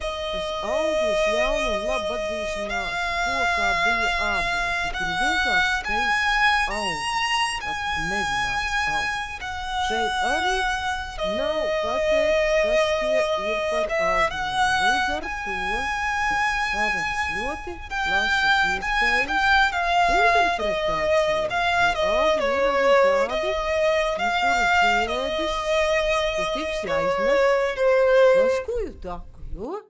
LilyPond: \new Staff \with { instrumentName = "violin" } { \time 4/4 \tempo 4 = 67 dis''2. f''4~ | f''4. fis''4 gis''4 ais''8~ | ais''8 gis''2 fis''4.~ | fis''8 dis''2. e''8 |
fis''4 gis''2. | g''4 gis''8 g''8 f''4 dis''4 | f''8 dis''8 cis''4 dis''4 f''4 | dis''2 cis''4 c''4 | }